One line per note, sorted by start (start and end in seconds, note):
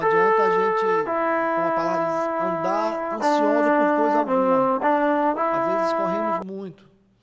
0.01 1.06 A4
1.06 3.20 E4
3.20 4.26 D4
4.26 4.80 C4
4.82 5.36 D4
5.36 6.42 E4